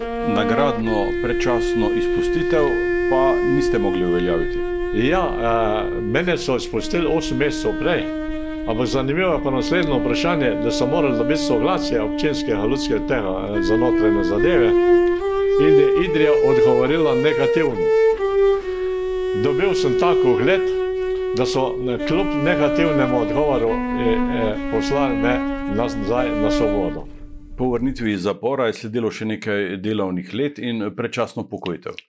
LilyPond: \new Staff \with { instrumentName = "viola" } { \time 4/4 \tempo 4 = 71 ais4 f'2.~ | f'1 | dis'2. d'4~ | d'1 |
e'4 f'4 g'4 a'4 | ais'4 a'8 g'8 fis'2~ | fis'2 d'2 | b4 cis'2 d'4 | }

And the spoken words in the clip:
Nagradno predčasno izpustitev pa niste mogli uveljaviti. Ja, eh, mene so izpustili 8 mesecev prej. Ampak zanimivo je pa naslednje vprašanje, da so morali dobiti soglasje občinskega ljudskega tega eh, za notranje zadeve, in je Idrija odgovorila negativno. Dobil sem tako gled, da so kljub negativnemu odgovoru eh, eh, poslali me nazaj na svobodo. Po vrnitvi iz zapora je sledilo še nekaj delovnih let in predčasno pokojitev.